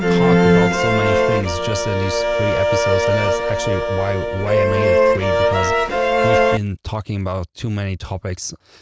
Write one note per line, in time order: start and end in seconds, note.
0.00 0.72 F3
0.00 0.73 C4
0.00 0.71 A4
0.00 1.43 F5
0.71 1.41 A3
0.71 6.57 F4
0.71 1.42 C5
1.41 4.45 A#3
1.41 4.46 A#4
1.41 4.46 D5
4.46 5.16 A3
4.46 5.18 C5
5.16 5.88 A#3
5.16 5.90 A#4
5.16 5.52 D5
5.52 5.88 E5
5.89 6.57 A3
5.89 6.57 C5
5.89 6.57 F5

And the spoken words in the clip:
talked about so many things just in these three episodes. And that's actually why, why I made it three because we've been talking about too many topics.